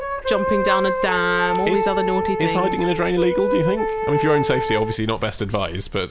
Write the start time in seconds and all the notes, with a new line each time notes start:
0.00 C#5
0.23 C5
1.06 A4
3.15 B4
3.76 A4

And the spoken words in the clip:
jumping down a dam, all Is- these other naughty things. Is hiding in a drain illegal, do you think? I mean, for your own safety, obviously not best advised, but.